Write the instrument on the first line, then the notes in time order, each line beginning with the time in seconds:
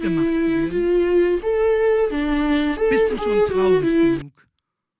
viola
0.00 E4
0.70 F4
1.42 A4
2.10 D4
2.77 A4
3.17 G#4
3.50 F#4
3.82 E4